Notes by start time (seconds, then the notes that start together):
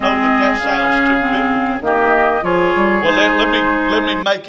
0.00 G#3 C4 G#4 D#5
0.58 C#3 C#4 F5
1.20 C4
1.80 D#3 A#3 G4 D#5
2.42 F3 F4 G#4 C#5
2.75 G3
3.03 G#3 D#4 C5